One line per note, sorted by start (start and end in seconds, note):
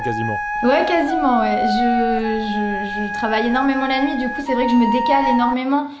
0.00 1.08 G#5
1.08 2.19 F#5
2.22 4.44 G#5
4.45 5.54 A#5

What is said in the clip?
quasiment. Ouais quasiment ouais. Je, je, je travaille énormément la nuit, du coup c'est vrai que je me décale énormément.